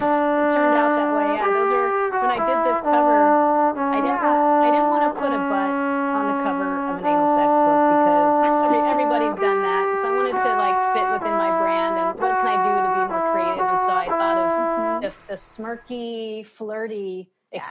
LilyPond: \new Staff \with { instrumentName = "trombone" } { \time 4/4 \tempo 4 = 128 d'2. g'4~ | g'8 fis'8 e'4 d'2 | cis'4 d'2 cis'4~ | cis'2. d'4~ |
d'1 | g'2 fis'2 | e'2 fis'2 | e'4 fis'4 e'2 | }